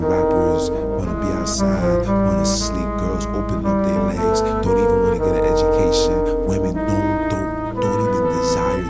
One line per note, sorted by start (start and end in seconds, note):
0.00 1.01 D#3
1.04 1.56 G#3
1.57 1.79 G3
1.79 2.05 F3
2.05 2.57 G3
2.59 3.62 G#3
3.62 4.14 G3
4.15 4.64 A3
4.64 5.16 A#3
5.17 6.72 D#3
6.74 7.74 D#4
7.74 8.78 B3